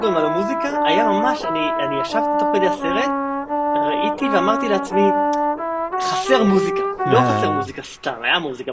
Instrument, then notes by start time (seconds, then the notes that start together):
trombone
0.00 E4
0.70 D4
1.42 E4
2.10 D4
2.78 C#4
3.47 D4
4.20 C#4
4.91 D4
5.57 E4
5.91 F#4
6.25 G4
6.98 F#4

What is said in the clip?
קודם על המוזיקה, היה ממש, אני, אני ישבתי תוך כדי הסרט, ראיתי ואמרתי לעצמי, חסר מוזיקה, לא אה. חסר מוזיקה סתם, היה מוזיקה